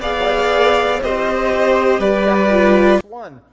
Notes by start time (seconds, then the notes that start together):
0.00 B3 G#4 D5 F5
1.02 C4 G4 C5 D#5
1.99 G3 B4 D5
2.51 F4